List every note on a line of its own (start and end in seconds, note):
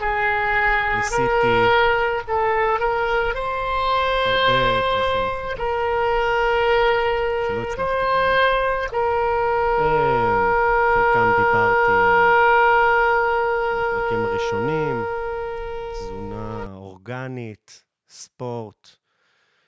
0.00 1.11 G#4
1.11 2.22 A#4
2.27 2.79 A4
2.79 3.34 A#4
3.34 5.56 C5
5.58 7.77 A#4
7.77 8.88 C5
8.92 16.67 A#4